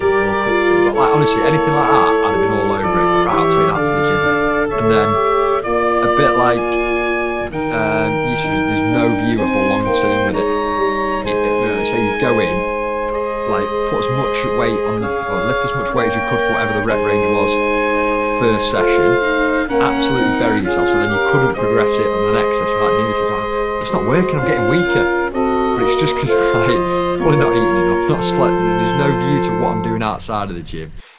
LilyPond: <<
  \new Staff \with { instrumentName = "oboe" } { \time 4/4 \tempo 4 = 64 d''4 cis''2 d''8 e''8 | f''4 e''4 d''4 gis''4 | g''2 gis''8 g''8 ais''4 | gis''2 dis''2 |
f''4 g''4 gis''2 | f''4 fis''4 f''4 dis''4~ | dis''2 f''4 dis''4 | f''8 dis''8 cis''4 c''2 | }
  \new Staff \with { instrumentName = "saxophone" } { \time 4/4 ais'4 a'2~ a'8 cis''8 | d''4 cis''4 d''2 | ais'2 c''4 cis''4 | c''8 ais'8 c''2. |
cis''2 c''2~ | c''4 ais'4 gis'8 ais'8 c''4~ | c''2~ c''8 ais'8 a'8 ais'8 | c''4 ais'4 a'2 | }
  \new Staff \with { instrumentName = "viola" } { \time 4/4 g'8 f'8 e'2 f'8 g'8 | a'4. g'8 f'2 | dis'1~ | dis'2 gis'2~ |
gis'4 ais'4 dis'2 | f'8 dis'8 cis'8 dis'8 f'8 g'8 gis'4~ | gis'4. fis'8 f'4 fis'4 | f'1 | }
  \new Staff \with { instrumentName = "tuba" } { \time 4/4 g4 a8 ais8 a8 g8 f8 e8 | d8 d'8 a4 ais2 | dis4 dis'8 d'8 c'8 ais8 gis8 g8 | gis1 |
cis'4 ais4 gis2 | a4 ais8 c'8 cis'4 gis4~ | gis2 cis'4 c'8 ais8 | a8 f8 ais4 f2 | }
>>